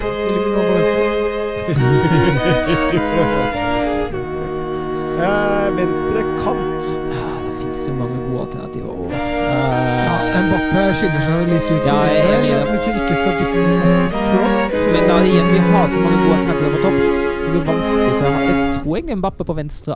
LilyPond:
<<
  \new Staff \with { instrumentName = "violin" } { \time 4/4 \tempo 4 = 102 dis''2. fis''4~ | fis''4 f''2 dis''4~ | dis''1~ | dis''2.~ dis''8 f''8~ |
f''8 g''2. dis''8~ | dis''4. f''4. cis''4 | dis''8 cis''8 b'4 cis''8 b'8 ais'4 | gis'2 dis''4 f''4 | }
  \new Staff \with { instrumentName = "violin" } { \time 4/4 c''2. ais'4 | dis''8 cis''8 b'4 ais'8 gis'8 fis'4~ | fis'1~ | fis'2.~ fis'8 ais'8~ |
ais'2.~ ais'8 c''8~ | c''2 gis'2 | ais'4 gis'2 fis'4 | f'2 gis'2 | }
  \new Staff \with { instrumentName = "viola" } { \time 4/4 gis'2. fis'8 f'8 | dis'2 d'4 ais4~ | ais1~ | ais2.~ ais8 d'8~ |
d'8 dis'2.~ dis'8~ | dis'2 cis'4. c'8 | ais4 dis'4 cis'2~ | cis'2 c'4 cis'4 | }
  \new Staff \with { instrumentName = "cello" } { \time 4/4 gis2. dis'8 cis'8 | b8 ais8 gis4 ais4 dis4~ | dis1~ | dis2.~ dis8 ais8~ |
ais8 dis'2 dis4 gis8~ | gis2 cis'4 f4 | g4 gis8 fis8 f4 fis4 | cis4 cis'4 gis4 cis4 | }
>>